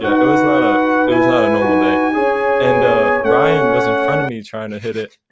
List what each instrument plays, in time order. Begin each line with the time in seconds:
0.00 tuba D#4, trombone F#4, horn B4, trumpet F#5
1.08 tuba E4, trombone E4, trumpet G#5
1.60 tuba D#4, trombone F#4
2.13 tuba C#4, trombone G#4, horn C#5
2.71 tuba B3
3.22 tuba A3, trombone C#4, trumpet F#5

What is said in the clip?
yeah, it was not a it was not a normal day. And uh Ryan was in front of me trying to hit it.